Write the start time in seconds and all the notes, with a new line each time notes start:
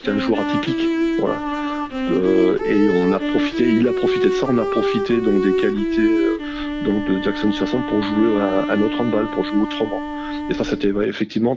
0.03 C4
0.33 D4
0.65 E4
1.25 D4
1.90 C4
2.23 E4
2.58 A4
3.19 D4
3.52 E4
3.83 F#4
4.44 G4
5.10 F#4
5.77 E4
6.39 D4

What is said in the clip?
un, joueur atypique, voilà. Euh, et on a profité, il a profité de ça, on a profité donc des qualités euh, donc de Jackson Richardson pour jouer à, à notre handball, pour jouer autrement. et ça, c'était effectivement